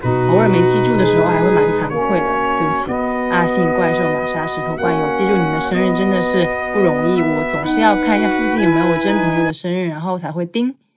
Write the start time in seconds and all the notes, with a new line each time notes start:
0.00 B2 D#4 F#4 B4
0.97 G#3 G#4
1.89 A#3 C#4 F#4 C#5
2.86 B3 D#5
4.77 A#3 C#4 F#5
5.73 B3 D#5
7.16 E5
7.60 D#4 B4 F#5
8.11 F#4
8.57 E4 G#5
9.03 D#4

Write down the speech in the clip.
偶尔没记住的时候还会蛮惭愧的。对不起，阿信、怪兽、玛莎、石头、怪友，记住你们的生日真的是不容易。我总是要看一下附近有没有我真朋友的生日，然后才会叮